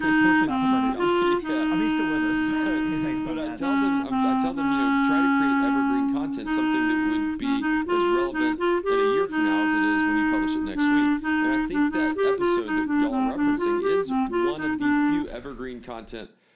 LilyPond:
\new Staff \with { instrumentName = "clarinet" } { \time 4/4 \tempo 4 = 126 dis'4 c'4 f'4 dis'4~ | dis'2.~ dis'8 cis'8~ | cis'8 c'4 cis'2~ cis'8~ | cis'4. dis'2 cis'8 |
dis'8 f'4 dis'8 f'8 g'4 dis'8~ | dis'2~ dis'8 d'4 dis'8~ | dis'8 d'8 dis'8 g'8 f'8 dis'8 d'8 c'8 | d'8 f'8 g'8 c'8 f'8 dis'8 d'4 | }